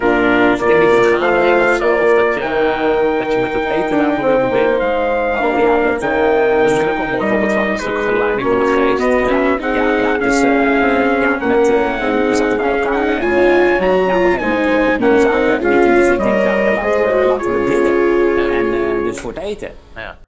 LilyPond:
<<
  \new Staff \with { instrumentName = "trumpet" } { \time 4/4 \tempo 4 = 100 ais'4 d''4 f''4 d''4 | g''1 | f''2 g''2 | dis''4 b'4 cis''4 dis''8 e''8 |
fis''4 f''2 fis''4~ | fis''4 f''8 fis''8 gis''4 ais''4 | gis''4 fis''4 f''4 dis''4~ | dis''4 cis''2. | }
  \new Staff \with { instrumentName = "horn" } { \time 4/4 f'4 ais'4 c''4 ais'4~ | ais'2. c''4~ | c''4 ais'2.~ | ais'4 gis'4 fis'2 |
gis'2. ais'4 | gis'2 cis''2 | c''4 ais'4 gis'8 cis''4. | c''4 gis'2. | }
  \new Staff \with { instrumentName = "viola" } { \time 4/4 d'4 f'2. | dis'1~ | dis'4 d'4 dis'2~ | dis'2 cis'4 b8 cis'8 |
dis'4 cis'2. | dis'4 cis'8 dis'8 f'4 fis'8 f'8 | dis'4 cis'8 dis'8 f'4 ais'4 | gis'8 fis'8 f'2. | }
  \new Staff \with { instrumentName = "bassoon" } { \time 4/4 ais,4 ais4 a4 ais4 | dis2 dis'8 d'8 c'8 ais8 | gis4 ais4 dis2 | g4 gis4 ais4 b4 |
c'4 cis'4 c'4 ais4 | c'4 cis'4 cis4 fis4 | gis4 ais8 c'8 cis'4 g4 | gis4 cis2. | }
>>